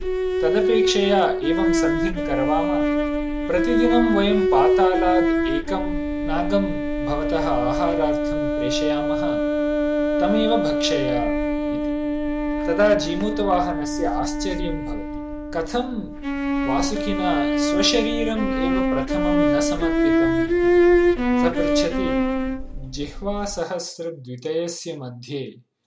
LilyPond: \new Staff \with { instrumentName = "viola" } { \time 4/4 \tempo 4 = 85 fis'2 e'4 d'4~ | d'4 e'4 fis'4 e'4 | d'1~ | d'1~ |
d'1~ | d'2. cis'4 | d'2 c'4 d'4 | e'4 f'4 b8 d'8 c'4 | }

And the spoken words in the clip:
तदपेक्षया एवं सन्धिं करवाम। प्रतिदिनं वयं पातालाद् एकं नागं भवतः आहारार्थं प्रेषयामः। तमेव भक्षय इति। तदा जीमूतवाहनस्य आश्चर्यं भवति। कथं वासुकिना स्वशरीरम् एव प्रथमं न समर्पितम् इति। स पृच्छति जिह्वासहस्रद्वितयस्य मध्ये